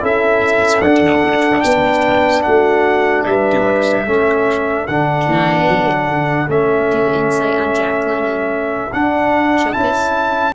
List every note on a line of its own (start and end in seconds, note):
0.00 0.81 C#4
0.00 0.81 E4
0.00 1.64 A4
0.00 0.81 E5
0.81 1.62 D4
0.81 4.06 D4
0.81 1.60 F#5
1.60 2.45 B3
1.60 2.45 B4
1.60 2.41 G5
2.42 3.25 A3
2.42 3.26 F#4
2.42 3.23 F#5
3.25 4.06 G3
3.25 4.04 B4
3.25 4.87 E5
4.04 4.87 A3
4.04 4.87 C#4
4.04 10.52 A4
4.87 5.26 D3
4.87 6.47 D4
4.87 6.49 F#5
5.26 5.66 E3
5.68 6.08 F#3
6.08 6.48 D3
6.47 8.91 A3
6.47 8.90 C#4
6.47 8.93 E5
8.93 9.74 D4
8.93 9.73 D4
8.93 9.72 F#5
9.72 10.52 C#4
9.72 10.52 E4
9.72 10.52 A5